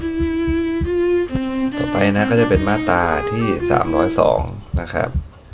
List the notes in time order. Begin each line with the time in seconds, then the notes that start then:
0.00 E4
0.85 F4
1.28 C4
1.71 D4
2.14 C4
2.35 D4
2.53 D#4
2.98 G#4
3.41 G4
3.59 F4
3.84 E4